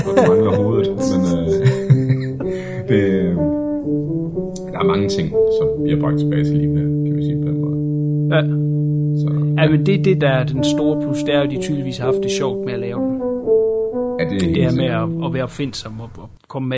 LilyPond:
\new Staff \with { instrumentName = "tuba" } { \time 4/4 \tempo 4 = 125 g8 a8 b8 g8 c'4 g4 | c4 fis4 g4 d'4 | d8 e8 fis4 g4 a4 | d1~ |
d1~ | d2 d'2 | fis4 g2 c'8 b8 | a4 b4 e2 | }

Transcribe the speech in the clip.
for den mangler hovedet, men, øh, det, der er mange ting, som bliver bragt tilbage til liv her, kan vi sige på den måde. Ja. Så, Ja, men det er det, der er den store plus. Det er jo, at de tydeligvis har haft det sjovt med at lave den. ja, det er helt Det er med at, at være opfindsom og, og komme med